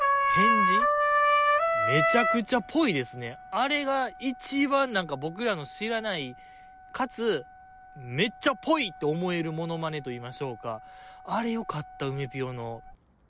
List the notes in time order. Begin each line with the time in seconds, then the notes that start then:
0.00 C#5
0.80 D5
1.58 E5
2.38 F#5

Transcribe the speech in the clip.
返事めちゃくちゃぽいですね。あれが一番なんか僕らの知らない、かつ、めっちゃぽいって思えるモノマネと言いましょうか。あれよかった、梅ピオの。